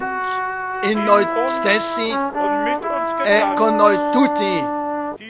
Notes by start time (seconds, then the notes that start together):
0.00 F#4
0.94 E4
2.09 C#4
2.34 D4
2.82 E4
3.29 D4